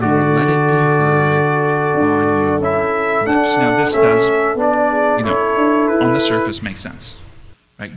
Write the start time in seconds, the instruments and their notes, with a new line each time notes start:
0.00 tuba D3, trombone F#4, horn A4, trumpet D5
1.94 tuba D4
2.59 tuba C#4, trombone E4, trumpet E5
3.25 trombone D4, tuba D4, trumpet F#5
3.91 tuba A3, trombone C#4, trumpet E5
4.54 tuba B3, trombone D4
4.60 trumpet D5
4.89 horn G#4
5.22 tuba C#4, trombone E4, horn A4, trumpet C#5
5.56 tuba D4
5.87 tuba E4, trumpet B4